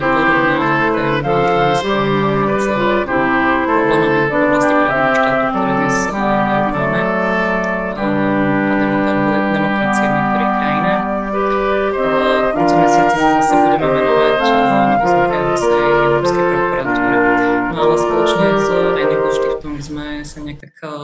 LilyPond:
<<
  \new Staff \with { instrumentName = "flute" } { \time 4/4 \tempo 4 = 98 c''2 f''4 d''4~ | d''4 c''2 d''4 | e''4 d''2.~ | d''4 b'2. |
d''2.~ d''8 dis''8~ | dis''8 f''4 g''4 dis''4 f''8~ | f''4 dis''8 d''4 c''4 ais'8~ | ais'4 d''2 c''4 | }
  \new Staff \with { instrumentName = "oboe" } { \time 4/4 g'4 a'8 b'8 c''2 | b'4 g'4 a'4. g'8~ | g'4 a'4 g'4 a'4~ | a'4 g'2.~ |
g'2~ g'8 b'4 c''8~ | c''8 ais'2 c''4.~ | c''8 ais'8 a'8 ais'4 a'4 f'8~ | f'4 ais'2. | }
  \new Staff \with { instrumentName = "clarinet" } { \time 4/4 e'2 a'4 g'4~ | g'8 f'8 e'2 d'4 | c'2 b4 a4~ | a4 d'2. |
b2~ b8 g'4.~ | g'8 f'4 dis'8 f'8 g'4 c'8~ | c'8 f'2. d'8~ | d'4 f'4 g'2 | }
  \new Staff \with { instrumentName = "bassoon" } { \time 4/4 c'8 b8 a4 f4 g4~ | g4 c4 a4 b4 | c'4 fis4 g4 fis4~ | fis4 g2.~ |
g2.~ g8 c'8~ | c'8 d'4 dis'8 d'8 c'8 ais8 a8 | g8 f4 ais4 f4 ais,8~ | ais,4 ais8 a8 g8 f8 dis4 | }
>>